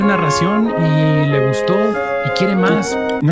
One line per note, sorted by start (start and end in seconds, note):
0.00 0.64 C#4
0.00 0.63 F4
0.00 0.95 G#4
0.00 0.63 C#5
0.63 1.30 C4
0.63 1.28 D#4
0.63 1.93 D#5
0.97 1.29 A#4
1.29 1.92 G#3
1.29 2.59 G#4
1.29 1.92 C5
1.92 2.55 C#4
1.92 2.24 C#5
1.92 2.57 F5
2.25 2.57 C5
2.55 2.88 A#3
2.55 2.90 C#4
2.55 3.21 A#4
2.55 3.21 F#5
2.89 3.21 C4
2.89 3.21 D#4